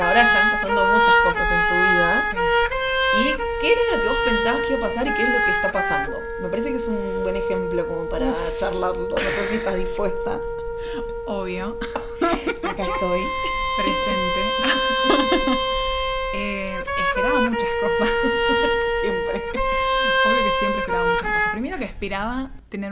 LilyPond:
\new Staff \with { instrumentName = "oboe" } { \time 4/4 \tempo 4 = 89 gis'4 ais'4 gis'4. ais'8 | c''4 ais'2~ ais'8 gis'8~ | gis'8 g'8 ais'2.~ | ais'1~ |
ais'2. c''4~ | c''1~ | c''4 cis''8 b'8 ais'2~ | ais'4 c''2 ais'8 gis'8 | }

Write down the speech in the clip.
ahora están pasando muchas cosas en tu vida. Sí. ¿Y qué era lo que vos pensabas que iba a pasar y qué es lo que está pasando? Me parece que es un buen ejemplo como para charlarlo. No sé si estás dispuesta. Obvio. Acá estoy. Presente. Eh, esperaba muchas cosas. Siempre. Obvio que siempre esperaba muchas cosas. Primero que esperaba tener